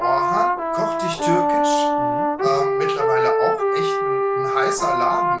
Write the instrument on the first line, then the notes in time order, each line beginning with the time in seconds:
trombone
0.00 F4
0.57 E4
1.18 D4
2.38 G4
2.98 A4
3.58 G4
4.79 F4